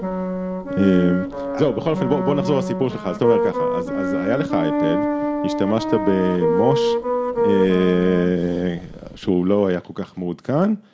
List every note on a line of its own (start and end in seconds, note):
0.00 0.64 F#3
0.64 1.27 C#4
1.30 1.93 C#3
1.93 2.88 F#3
2.88 3.19 G#3
3.21 3.51 A#3
3.51 3.83 B3
3.84 4.48 C#4
4.48 5.75 D4
5.75 6.39 D#4
6.39 7.01 A#3
7.01 7.33 B3
7.34 7.66 A#3
7.67 8.31 G#3